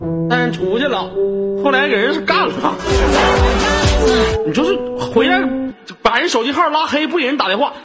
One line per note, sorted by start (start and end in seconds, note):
0.00 0.57 E3
0.59 1.13 F#3
1.13 2.28 G3
2.29 2.85 F#3
2.85 3.97 G3
3.97 4.54 A3
4.57 5.14 B3
5.16 5.71 C4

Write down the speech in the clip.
带人出去了，后来给人是干了。你说是回来把人手机号拉黑，不给人打电话？